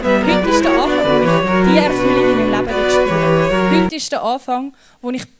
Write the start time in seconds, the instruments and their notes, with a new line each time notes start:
0.00 cello G3, viola B3, violin B4 E5
0.21 cello F#3, violin A#4
0.27 violin D5
0.42 cello G#3, viola E4, violin B4
0.61 cello A#3, violin F#4 C#5
0.83 cello B3, viola D4, violin D5
1.02 cello D3, viola F#4, violin B4
1.23 cello E3, viola G4, violin C#5
1.42 cello F#3, viola F#4, violin A#4
1.64 viola E4, violin B4
1.84 cello B2, viola D4, violin F#4
2.67 cello B3, viola F#4, violin B4 D5
3.05 cello E3, viola G4, violin C#5
3.49 cello F#3, viola F#4, violin A#4
3.71 viola E4